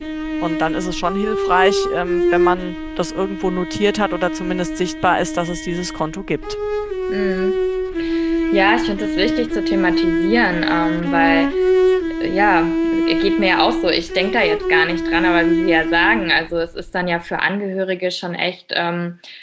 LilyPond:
\new Staff \with { instrumentName = "viola" } { \time 4/4 \tempo 4 = 117 dis'2 g'2 | f'4 dis'2.~ | dis'1~ | dis'8 gis'4 fis'2 e'8~ |
e'4. dis'4 e'4.~ | e'8 dis'4 cis'4 fis'4 e'8~ | e'2.~ e'8 fis'8 | gis'8 fis'8 e'2. | }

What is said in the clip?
Und dann ist es schon hilfreich, ähm, wenn man das irgendwo notiert hat oder zumindest sichtbar ist, dass es dieses Konto gibt. Mhm. Ja, ich finde es wichtig zu thematisieren, ähm, weil ja, geht mir ja auch so. Ich denke da jetzt gar nicht dran, aber wie Sie ja sagen, also es ist dann ja für Angehörige schon echt ähm,